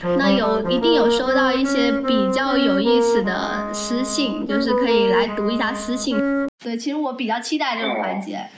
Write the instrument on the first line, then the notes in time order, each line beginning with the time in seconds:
bassoon
0.02 F3
0.21 G3
0.40 A3
0.64 F3
0.80 A#3
1.24 C4
1.62 C#4
2.02 C4
2.45 C#4
2.84 A#3
3.22 G#3
4.47 C#4
4.66 B3
4.86 A#3
5.26 G#3
6.09 C#4